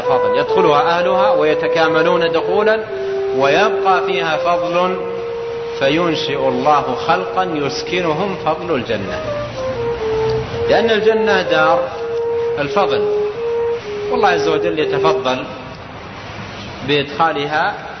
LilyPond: \new Staff \with { instrumentName = "horn" } { \time 4/4 \tempo 4 = 126 b'4 a'8 b'8 c''4 b'4~ | b'4 a'4 g'2~ | g'4 c''4 ais'2~ | ais'1~ |
ais'2. dis''8 d''8 | c''8 ais'8 a'4 ais'4 a'4 | c''4 ais'4. gis'4. | ais'4 gis'2 g'4 | }